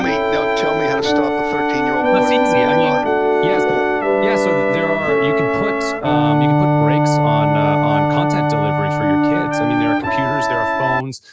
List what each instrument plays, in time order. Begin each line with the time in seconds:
0.00 tuba C#4, trombone E4, horn A4, trumpet G5
1.02 trombone D4, tuba D4, trumpet F#5
2.00 tuba B3, horn B4, trumpet G5
3.04 tuba A3, horn F#4, trumpet F#5
4.01 tuba G3, horn B4, trumpet E5
5.01 tuba A3, trombone C#4, horn A4
6.01 tuba D3, trombone D4, trumpet F#5
9.00 tuba D4
9.51 trumpet G5
10.03 tuba C#4, trombone E4, trumpet A5